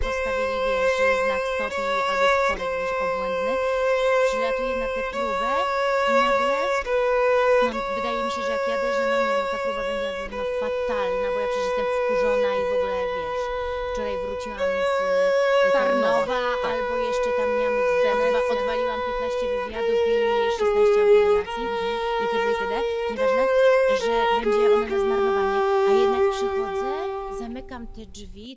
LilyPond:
\new Staff \with { instrumentName = "violin" } { \time 4/4 \tempo 4 = 70 c''2 cis''4 c''4~ | c''2 cis''2 | b'4 cis''2. | b'1~ |
b'4 cis''2 b'4~ | b'2. ais'4 | gis'4 ais'2 c''4 | ais'8 gis'8 g'2. | }